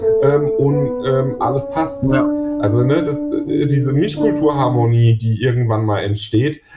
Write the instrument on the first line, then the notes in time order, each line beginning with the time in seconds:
tuba
0.00 A3
0.70 B3
1.42 C#4
2.08 D4
3.45 D3
4.16 D4